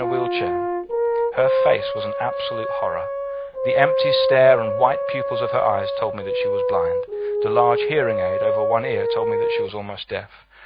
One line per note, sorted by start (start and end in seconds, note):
0.00 0.87 F4
0.89 1.33 A#4
1.35 1.77 C5
1.77 3.53 C#5
3.54 4.42 C5
4.42 6.18 C#5
6.18 7.07 B4
7.08 7.94 G#4
7.94 8.82 C#5
8.82 9.69 A#4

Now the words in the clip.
a wheelchair. Her face was an absolute horror. The empty stare and white pupils of her eyes told me that she was blind. The large hearing aid over one ear told me that she was almost deaf.